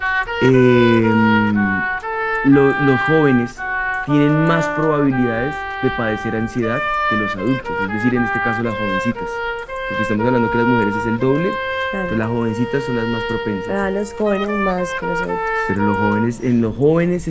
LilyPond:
\new Staff \with { instrumentName = "oboe" } { \time 4/4 \tempo 4 = 118 fis'8 ais'8 b'4 ais'4 fis'4 | a'4 g'2 fis'4 | d'2 g'2~ | g'4 d''4. c''8 ais'8 gis'8 |
g'4 c''4 ais'4 c''4 | ais'2 c''2 | ais'1 | dis''8 d''8 c''8 ais'8 a'4 ais'4 | }